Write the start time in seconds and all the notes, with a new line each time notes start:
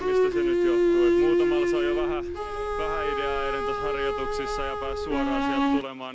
0.00 F#4
0.31 F4
2.35 G#4
5.10 C#4